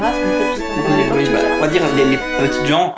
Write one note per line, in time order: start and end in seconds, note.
0.00 0.58 B3
0.00 0.54 D4
0.00 0.58 B4
0.00 0.55 G#5
0.56 1.12 A3
0.56 2.18 E4
0.56 1.12 C#5
0.56 1.12 A5
1.12 1.67 B3
1.12 1.66 G#4
1.12 1.66 G#5
1.67 2.19 A3
1.67 2.20 C#5
1.67 2.73 F#5
2.19 2.73 B3
2.19 2.73 D#4
2.19 2.47 B4
2.48 2.73 F#4